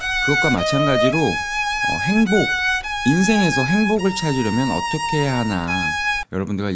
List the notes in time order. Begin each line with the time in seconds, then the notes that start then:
0.00 F#5
0.57 D#5
1.12 G#5
2.26 F#5
2.83 G#5
3.98 A#5
5.67 G#5